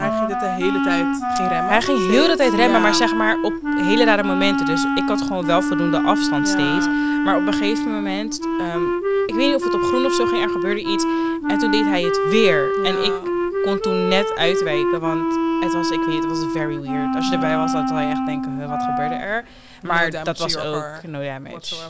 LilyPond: \new Staff \with { instrumentName = "clarinet" } { \time 4/4 \tempo 4 = 100 a8 b8 cis'4 b4 fis'4 | e'2 d'4 cis'4~ | cis'4 d'2.~ | d'2 e'8 f'8 g'8 e'8 |
f'2 e'4 d'4 | g'2 f'8 g'8 a'4 | g'8 f'8 e'2. | c'2. b4 | }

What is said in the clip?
hij ging dit de hele tijd ging remmen? Hij ging heel de tijd remmen, Ja. maar zeg maar op hele rare momenten. Dus ik had gewoon wel voldoende afstand steeds. Maar op een gegeven moment, ehm, ik weet niet of het op groen of zo ging, er gebeurde iets. En toen deed hij het weer. En ik kon toen net uitwijken, want het was, ik weet het was very weird. Als je erbij was, dan zou je echt denken, huh, wat gebeurde er? Maar dat was ook no damage.